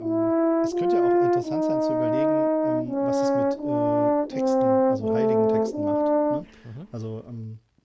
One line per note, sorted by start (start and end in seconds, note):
0.00 0.70 E4
0.70 1.42 F4
1.42 2.85 D#4
2.85 3.56 C#4
3.57 4.29 D4
4.30 4.99 C4
4.99 5.70 A3
5.72 6.44 D4